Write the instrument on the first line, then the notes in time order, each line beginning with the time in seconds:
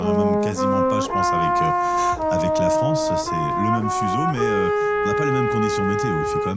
trombone
0.00 G#3
0.54 C4
1.09 F4
2.17 D#4
3.25 F4
3.80 F#4
4.37 G#4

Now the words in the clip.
hein, même quasiment pas, je pense, avec, euh, avec la France. C'est le même fuseau, mais on n'a pas les mêmes conditions météo. Il fait quand